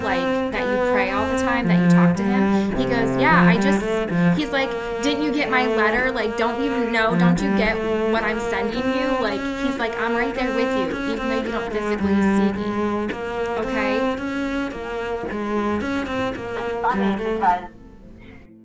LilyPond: \new Staff \with { instrumentName = "cello" } { \time 4/4 \tempo 4 = 110 c'4 b4 c'4 f4 | g4 c4 f8 g8 a8 f8 | ais2 a4 ais4~ | ais4 f8 g8 a4 ais4 |
c'4 cis'4 ais4 c'4 | cis'8 c'8 ais8 gis8 g4 gis4 | ais4 c'4 cis'4 ais4 | gis4 cis'8 c'8 ais4 g8 a8 | }